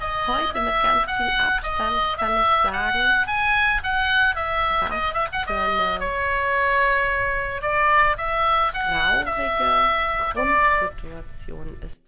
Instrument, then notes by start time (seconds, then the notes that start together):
oboe
0.00 D#5
0.54 E5
1.07 F#5
1.62 D#5
2.17 E5
2.72 F#5
3.27 G#5
3.83 F#5
4.35 E5
4.90 D#5
5.13 E5
5.32 F#5
5.46 D#5
6.00 C#5
7.62 D5
8.17 E5
8.73 F#5
9.25 E5
10.35 D5